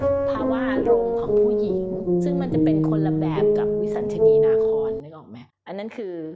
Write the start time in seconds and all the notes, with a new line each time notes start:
0.00 C#4
0.39 C4
0.85 A#3
1.26 G#3
1.67 F#3
2.05 F3
2.52 D#3
3.35 G#3
4.17 A3